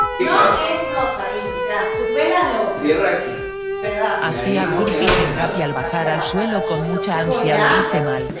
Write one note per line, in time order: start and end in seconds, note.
0.00 0.58 B4
0.58 1.18 C5
1.19 1.77 B4
1.77 2.37 A4
2.38 4.76 G4
4.76 5.32 A4
5.32 6.51 A#4
6.54 6.84 A4
6.85 7.13 G4
7.13 8.30 A4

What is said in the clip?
No es no, Caín. Ya, supéralo. Cierra aquí. ¿Verdad? Hacía burpees en rap y al bajar al suelo con mucha ansia lo hice mal,